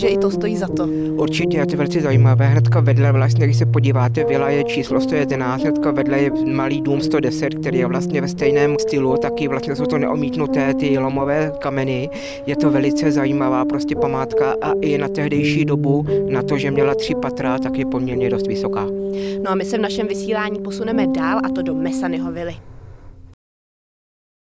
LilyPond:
\new Staff \with { instrumentName = "tuba" } { \time 4/4 \tempo 4 = 86 g8 f8 dis4 f4 ais,4~ | ais,2 ais4 c'4 | d'4 dis'4 dis4 f4 | a4 ais4 b4 c'4 |
cis'2 d'2 | ais8 a8 g4 d4 g4 | a8 b8 c'4 g2~ | g2 c'2 | }